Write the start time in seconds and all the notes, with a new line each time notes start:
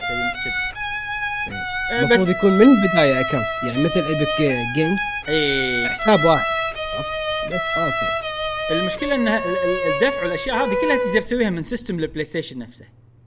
0.00 F5
0.34 F#5
0.74 G#5
1.51 F#5
2.25 E5
3.73 D#5
4.48 G#5
5.25 F#5
5.98 E5
6.75 D#5
7.50 E5
8.21 D#5
8.99 C#5
10.50 B4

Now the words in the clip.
تبي كذي. إيه. آه، المفروض يكون من البداية account يعني مثل Epic Games اي حساب واحد. عرفت؟ بس خلاص يعني. المشكلة ان ال- ال- الدفع والأشياء هذه كلها تقدر تسويها من system ال PlayStation نفسه.